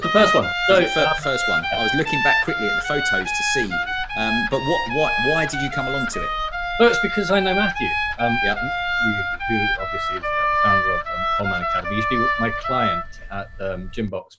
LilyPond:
\new Staff \with { instrumentName = "oboe" } { \time 4/4 \tempo 4 = 147 dis''4 f''4 g''4 f''4 | g''4 a''4 f''4 fis''4 | gis''4 f''8 fis''8 gis''4 ais''4 | gis''4. fis''8 f''4 dis''4 |
f''2 g''4 gis''4 | g''4 f''2 g''4 | e''4 d''2 e''4 | f''8 e''8 d''2 e''4 | }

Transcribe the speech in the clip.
the first one. So first, um, first one. Yeah. I was looking back quickly at the photos to see. Um, but what what why did you come along to it? Well, it's because I know Matthew. Um, yeah. You, who obviously is the founder of um, Whole Man Academy, he used to be my client at um, Gymbox,